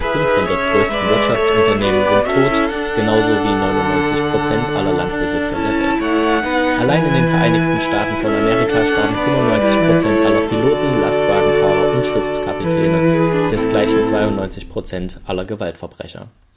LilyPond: <<
  \new Staff \with { instrumentName = "violin" } { \time 4/4 \tempo 4 = 133 e''1 | d''4 e''4 fis''2~ | fis''1~ | fis''16 a''4 fis''2 gis''8.~ |
gis''2~ gis''16 e''4 fis''8.~ | fis''16 d''2 cis''4 d''8.~ | d''1 | b'2 a'2 | }
  \new Staff \with { instrumentName = "violin" } { \time 4/4 b'4 cis''4 d''4 cis''4 | b'4 a'2.~ | a'1~ | a'4~ a'16 cis''4 b'4.~ b'16~ |
b'2~ b'16 a'4.~ a'16~ | a'16 b'2 a'4.~ a'16~ | a'1~ | a'4 gis'4 e'2 | }
  \new Staff \with { instrumentName = "viola" } { \time 4/4 gis'4. a'8 b'4 a'4 | fis'8 g'8 fis'8 e'8 d'2~ | d'1~ | d'16 e'2 dis'4 e'8.~ |
e'2.~ e'16 d'8.~ | d'4~ d'16 e'2 fis'8.~ | fis'1 | e'4. d'8 c'2 | }
  \new Staff \with { instrumentName = "cello" } { \time 4/4 e'8 dis'8 cis'4 gis4 a4 | b4 cis'4 d'2 | d2.~ d16 d'8.~ | d'16 cis'4 a4 b4 e8.~ |
e4~ e16 e'4 cis'4 d'8 cis'16~ | cis'16 b8 a8 g8 e8 a4 d8.~ | d1 | e2 a,2 | }
>>